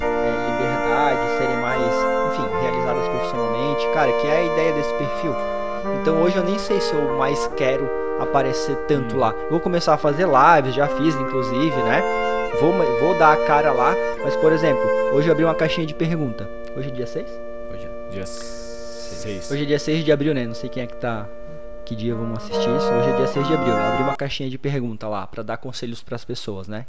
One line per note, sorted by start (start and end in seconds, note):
0.00 0.82 A#2
0.00 1.65 D4
0.00 1.67 A#4
0.00 2.91 F5
0.82 1.66 A#3
1.66 2.51 A3
1.66 2.49 C4
1.66 2.50 C5
2.50 3.33 F3
2.50 5.84 F4
2.50 3.33 A4
2.92 3.34 D#5
3.33 5.00 A#3
3.33 10.83 A#4
3.33 7.51 D5
5.00 5.81 G#3
5.81 6.64 G3
5.81 6.67 G4
6.67 7.50 A#3
6.67 7.08 G#4
7.08 7.50 F4
7.50 10.00 D#3
7.50 11.66 G4
7.50 11.68 D#5
10.01 10.84 D#4
10.83 11.69 C4
10.83 12.49 C5
11.66 12.50 A3
11.66 22.49 F4
11.66 12.51 F5
12.49 14.17 A#3
12.49 14.15 A#4
12.49 14.17 D5
14.17 15.83 A3
14.17 15.82 C5
14.17 15.84 C5
15.82 22.08 A#3
15.82 23.74 A#4
15.82 22.49 D5
22.08 22.50 G#3
22.49 23.32 G3
22.49 23.32 A#3
22.49 23.33 D#5
23.32 24.15 F3
23.32 24.15 C4
23.32 24.15 F5
23.74 24.15 G#4